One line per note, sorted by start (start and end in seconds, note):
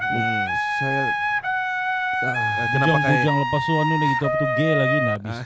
0.00 0.46 F#5
0.46 1.40 G#5
1.43 2.34 F#5
2.34 3.27 G#5
3.27 4.21 A#5
4.23 5.16 D#5